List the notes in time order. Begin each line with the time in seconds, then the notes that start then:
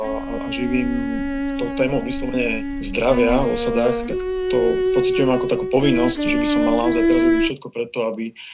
0.02 C#4
3.08 B3
3.42 A#3
4.09 F#4
5.81 E4
6.15 D4
6.83 E4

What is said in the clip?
a, a živím tou témou vyslovene zdravia v osadách, tak to pocitujem ako takú povinnosť, že by som mal naozaj teraz robiť všetko preto, aby